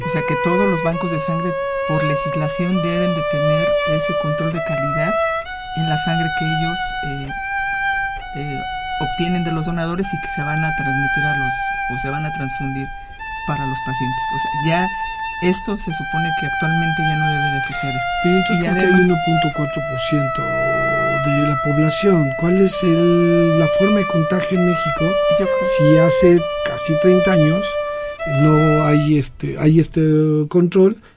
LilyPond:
\new Staff \with { instrumentName = "violin" } { \time 4/4 \tempo 4 = 66 b'4 cis''2 d''4~ | d''4 e''4 fis''2 | g''4 fis''2 g''4~ | g''2~ g''8 a''4.~ |
a''4. g''2 f''8~ | f''8 g''8 f''8 e''2~ e''8~ | e''4 d''2 e''8 d''8 | c''4 d''2 e''4 | }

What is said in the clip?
O sea que todos los bancos de sangre, por legislación, deben de tener ese control de calidad en la sangre que ellos eh, eh, obtienen de los donadores y que se van a transmitir a los, o se van a transfundir para los pacientes. O sea, ya esto se supone que actualmente ya no debe de suceder. Pero entonces, y hay 1.4% de la población? ¿Cuál es el, la forma de contagio en México? Yo creo. Si hace casi 30 años no hay este, hay este control